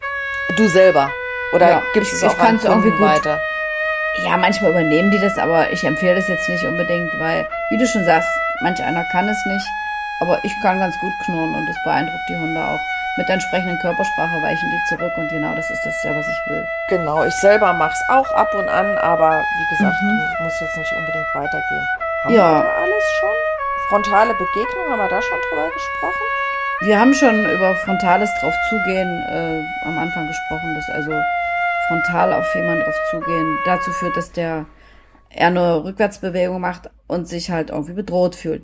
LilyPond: \new Staff \with { instrumentName = "trumpet" } { \time 4/4 \tempo 4 = 56 cis''4 b'4. cis''8 dis''4 | e''4 dis''2 e''4 | fis''4 gis''2 fis''4~ | fis''4 gis''4 e''2 |
fis''4 dis''4 gis''8 fis''8 e''4 | fis''8 e''8 dis''4 cis''4 b'4 | cis''4 dis''4 f''4 fis''4~ | fis''4 f''4 dis''4 cis''4 | }